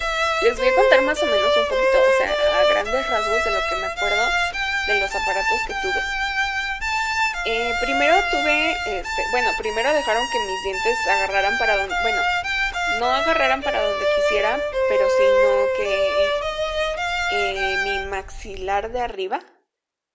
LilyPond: \new Staff \with { instrumentName = "violin" } { \time 4/4 \tempo 4 = 106 e''4 c''4 d''4 c''4 | d''4 e''2 f''4 | g''4 a''4 g''2 | a''4 f''2. |
a''4 ais''2 a''4 | g''4 f''4 g''8 f''8 e''4 | d''2 c''2 | d''4 dis''4 f''4 g''4 | }